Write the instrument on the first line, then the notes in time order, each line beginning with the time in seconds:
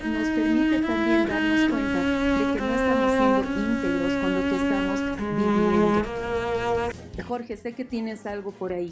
cello
0.00 D#4
0.83 E4
1.30 D#4
1.70 C#4
2.58 C4
3.43 C#4
5.18 G#3
6.04 A#3